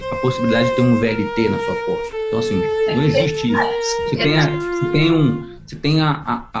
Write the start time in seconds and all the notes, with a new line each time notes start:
0.00 C5
1.06 A#4
2.11 A4
3.48 A#4
4.17 F4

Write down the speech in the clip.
a possibilidade de ter um VLT na sua porta. Então, assim, não existe isso. Você tem a, você tem um, você tem a, a,